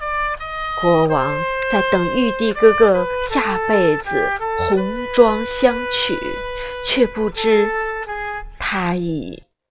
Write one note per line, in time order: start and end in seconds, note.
0.00 0.37 D5
0.39 1.08 D#5
1.08 2.54 C5
2.54 2.91 D5
2.93 3.30 B4
3.30 4.03 A4
4.05 4.39 G4
4.39 4.76 A4
4.76 7.32 B4
7.36 8.06 A4
8.06 8.43 G#4